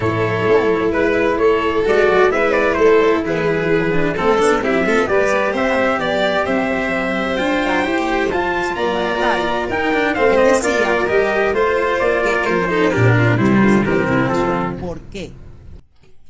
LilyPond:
<<
  \new Staff \with { instrumentName = "trumpet" } { \time 4/4 \tempo 4 = 130 cis''2 b'4 cis''4 | d''4 e''8 d''8 c''4 b'4~ | b'4 a'4 e''4 d''4 | e''4 d''4 e''2 |
g''2 a''4 ais''4~ | ais''4 g''4 f''8 dis''8 d''4 | dis''4 c''4 d''4 c''4 | ais'4 c''4 ais'4 a'4 | }
  \new Staff \with { instrumentName = "violin" } { \time 4/4 a'2 b'4 a'4~ | a'4 b'4 a'4 gis'4~ | gis'4 a'4 g'8 a'8 b'4 | c''4 d''4 c''2~ |
c''2. d''4~ | d''4 ais'4 c''4 ais'4~ | ais'4 c''4. ais'4 a'8 | g'8 f'8 e'8 f'8 g'8 e'8 f'4 | }
  \new Staff \with { instrumentName = "cello" } { \time 4/4 e'1 | fis'4 e'2.~ | e'8 d'8 c'8 d'8 e'8 f'8 g'4~ | g'1 |
f'4 g'4 f'2~ | f'4 dis'8 d'8 c'4 f'4 | g'4 f'2~ f'8 dis'8 | d'4 g4 c'2 | }
  \new Staff \with { instrumentName = "tuba" } { \time 4/4 a,4 a4 gis4 a4 | gis8 fis8 gis4 a4 e4~ | e4 a8 b8 c'4 g4 | c'4 b4 c'2 |
d'4 e'4 f'4 ais4~ | ais4 dis'4 a4 ais4 | g4 a4 ais4 f4 | ais,4 c8 d8 e8 c8 f4 | }
>>